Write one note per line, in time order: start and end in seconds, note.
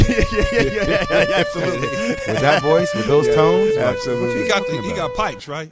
0.01 0.78 C#5
0.78 1.53 D5
1.53 2.30 C#5
2.33 3.07 D5
3.07 3.84 A4
3.86 5.40 B4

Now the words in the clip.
yeah, yeah, yeah, yeah, yeah, absolutely. with that voice, with those yeah, tones, absolutely. He got the, he got pipes, right?